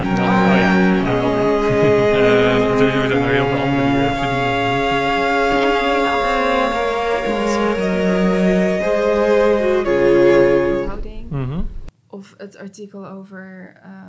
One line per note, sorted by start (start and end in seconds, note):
0.00 1.04 F#3
0.00 2.07 C#4
0.00 1.05 A#4
0.00 1.04 G5
1.04 3.11 G#3
1.04 4.14 G#4
1.04 3.10 D#5
2.09 3.11 C4
3.10 4.12 C#3
3.10 4.15 C#4
3.10 7.76 F5
4.12 6.19 C#4
4.12 6.74 G#4
4.12 8.80 C#5
6.23 6.71 C4
6.71 7.23 A#3
6.71 8.81 A#4
7.26 7.76 G#3
7.76 8.80 F#3
7.76 9.84 D#5
8.81 9.85 G#3
8.81 9.59 G#4
8.81 9.84 C5
9.59 9.84 F#4
9.84 10.89 C#3
9.84 10.87 F4
9.84 10.87 G#4
9.84 10.87 C#5